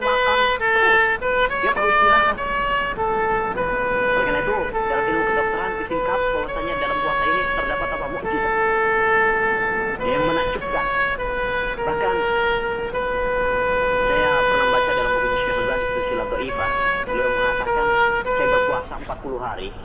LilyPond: \new Staff \with { instrumentName = "oboe" } { \time 4/4 \tempo 4 = 102 b'4 a'4 b'8 cis''8 d''4 | cis''4 a'4 b'2 | a'2 b'4 cis''4~ | cis''2 a'2~ |
a'4 b'4 cis''4 b'4 | ais'2 b'2~ | b'1 | cis''4 b'4 ais'4 b'4 | }